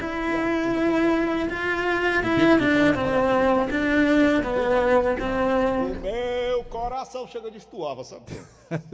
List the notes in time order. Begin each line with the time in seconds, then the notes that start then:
0.00 E4
1.49 F4
2.23 E4
2.59 D4
2.94 C4
3.70 D4
4.43 B3
5.19 C4